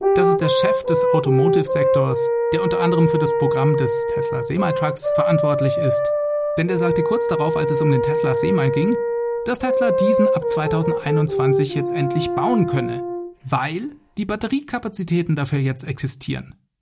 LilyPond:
\new Staff \with { instrumentName = "horn" } { \time 4/4 \tempo 4 = 144 g'4 c''4 b'4 g'4 | c''4 ais'2.~ | ais'2. c''4 | d''1 |
ais'1~ | ais'2. c''4~ | c''4 ais'8 a'8 ais'8 a'8 g'4 | f'1 | }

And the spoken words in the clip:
Das ist der Chef des Automotive-Sektors, der unter anderem für das Programm des Tesla Semi-Trucks verantwortlich ist. Denn der sagte kurz darauf, als es um den Tesla Semi ging, dass Tesla diesen ab 2021 jetzt endlich bauen könne, weil die Batteriekapazitäten dafür jetzt existieren.